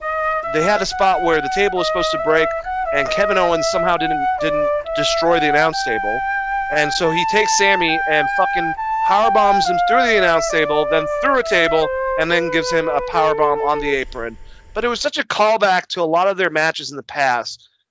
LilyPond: \new Staff \with { instrumentName = "flute" } { \time 4/4 \tempo 4 = 137 dis''4 e''4 fis''2 | dis''4 e''4 fis''8 e''8 dis''4 | e''4 fis''4 d''4 e''4 | fis''4 g''2. |
a''2 g''2 | a''4 g''4 f''4 e''4 | d''2 e''4 c''4 | b'2 a'2 | }